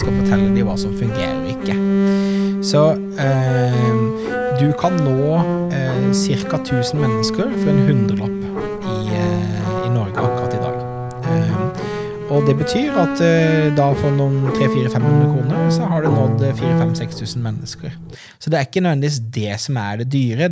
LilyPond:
\new Staff \with { instrumentName = "double bass" } { \time 4/4 \tempo 4 = 112 g2 c'4 g4~ | g2 c'8 b8 a4 | b4 c'4 f4 g4 | c'8 b8 a4 g2 |
gis8 fis8 f4 fis4 b,4~ | b,4 e8 fis8 gis4 a8 b8 | cis'4 d'4 gis4 a4 | d4 e4 a,4 e4 | }